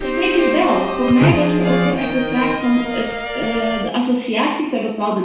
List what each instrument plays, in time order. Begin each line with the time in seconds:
0.00 cello C4, viola D#4, violin G4 C5
0.62 viola G4, violin C5 D#5
1.30 cello F3, viola G#4
1.62 violin D5 F5
1.95 cello D#3, viola A#4, violin D#5 G5
2.60 cello A#3, violin F5
3.25 violin D5